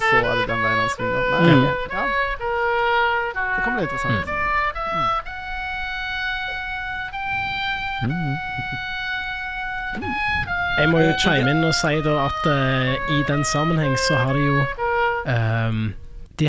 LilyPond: \new Staff \with { instrumentName = "oboe" } { \time 4/4 \tempo 4 = 126 a'8 b'8 cis''4 b'2 | cis''4 ais'2 fis'4 | cis''4 d''4 e''4 fis''4~ | fis''2. g''4~ |
g''4 fis''2.~ | fis''4 gis''4 f''4 fis''4 | f''4 dis''2 cis''4 | dis''4 c''4 cis''4 ais'4 | }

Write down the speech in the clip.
så er det den veien han svinger. Nei, Ja. ok, ja. Det kan bli interessant. Mm. Mm. Jeg må jo Eh, chime inn og si da at uh, i den sammenheng så har de jo ehm, De